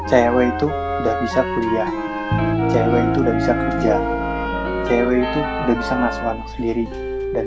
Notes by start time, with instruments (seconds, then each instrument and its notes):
0.00 bassoon G#3, clarinet D#4, oboe C5, flute G#5
0.33 flute F#5
0.63 bassoon C#3, clarinet G#4, oboe C#5, flute F5
1.30 bassoon F#3, clarinet F#4, flute A#5
1.62 clarinet F4
1.91 bassoon G#3, clarinet D#4, oboe C5, flute G#5
2.56 bassoon A#3, clarinet C#4, oboe A#4, flute F#5
2.88 bassoon C4
3.18 bassoon C#4, oboe G#4, flute F5
3.54 bassoon C4
3.84 bassoon A#3, oboe A#4
4.18 bassoon G#3
4.49 bassoon F#3, flute D#5
5.12 bassoon G#3, clarinet C4, oboe G#4
5.42 oboe F#4
5.74 bassoon C#3, clarinet G#3, oboe F4, flute C#5